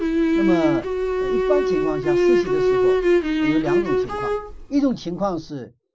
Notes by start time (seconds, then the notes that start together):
0.00 E4
0.83 F#4
2.03 F4
2.45 F#4
3.02 F4
3.22 D#4
3.66 F4
3.85 F#4
4.08 G#4